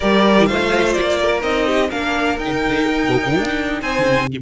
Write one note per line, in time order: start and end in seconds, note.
0.00 0.49 G3
0.00 0.46 G4
0.00 0.47 A#4
0.00 0.46 D5
0.46 0.96 A3
0.46 1.41 F4
0.46 1.18 C5
0.46 0.93 F5
0.93 1.42 A#3
0.93 1.40 D5
1.18 1.66 A#4
1.41 1.90 C4
1.41 1.88 D#4
1.41 1.90 D#5
1.66 1.88 G4
1.88 2.37 A#3
1.88 2.38 D4
1.88 3.79 A#4
1.88 2.38 F5
2.37 3.32 D#4
2.37 4.27 D#4
2.37 3.81 G5
3.35 3.81 D4
3.81 4.27 C4
3.81 4.27 C5
3.81 4.27 G#5